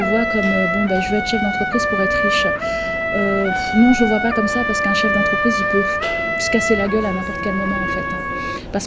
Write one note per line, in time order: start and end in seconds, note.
0.00 0.86 E5
0.86 1.71 F#5
1.71 2.57 D5
2.60 3.44 E5
3.44 4.30 F#5
4.31 6.00 D5
6.00 6.86 E5
6.87 8.59 C#5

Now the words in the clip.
voient comme bon ben je veux être chef d'entreprise pour être riche. Euh, non, je ne vois pas comme ça parce qu'un chef d'entreprise, il peut se casser la gueule à n'importe quel moment en fait. Hein. Parce